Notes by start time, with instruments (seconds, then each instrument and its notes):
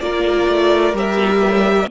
0.00 cello A#3, viola F4, violin A#4 D5
0.47 cello A3
0.92 cello G3, viola G4, violin E5